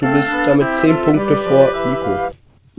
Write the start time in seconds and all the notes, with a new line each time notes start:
0.00 A3 C4 A4 F5
0.26 B3 D4
0.56 C4 E4 G4 E5
0.85 F4 A4
1.12 G3 G4 B4 D5
1.44 F3
1.72 E3 E5
2.02 F5